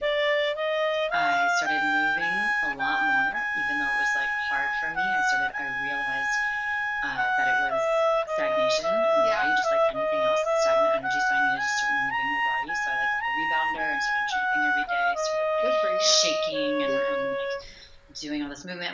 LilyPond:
\new Staff \with { instrumentName = "clarinet" } { \time 4/4 \tempo 4 = 109 d''4 dis''4 f''4 g''4 | gis''4 g''4 gis''2~ | gis''4 fis''4 gis''2~ | gis''4 fis''4 e''4 dis''4 |
e''4 fis''8 e''8 dis''4 e''4 | fis''4 gis''4 ais''4 gis''4 | ais''4 gis''4 fis''4 f''8 dis''8~ | dis''2 cis''2 | }